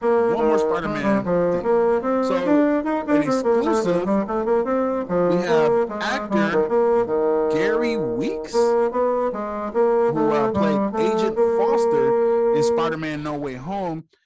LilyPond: \new Staff \with { instrumentName = "bassoon" } { \time 4/4 \tempo 4 = 148 ais4 dis4 gis8 g8 f4 | ais4 c'4 d'4 dis'8 d'8 | c'8 ais8 a8 f8 g8 a8 ais8 c'8~ | c'8 f4 ais4 gis4 g8 |
dis8 ais4 dis2~ dis8~ | dis4 ais4 b4 gis4 | ais4 a4 g4 a4 | ais1 | }